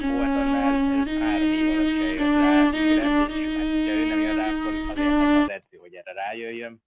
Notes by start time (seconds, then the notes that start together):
0.00 C#4
1.06 D#4
2.18 D4
2.73 D#4
3.02 D4
3.29 D#4
4.96 D4